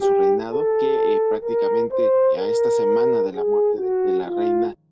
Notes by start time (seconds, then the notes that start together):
0.00 G4
0.49 A4
1.42 A#4
1.90 C5
2.37 A#4
3.33 G#4
3.77 F#4
4.25 F4